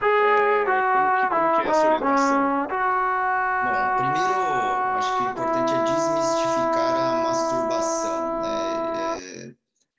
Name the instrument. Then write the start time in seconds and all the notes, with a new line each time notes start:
trombone
0.01 G#4
0.66 F#4
1.31 E4
1.67 D#4
2.02 C#4
2.69 F#4
5.35 E4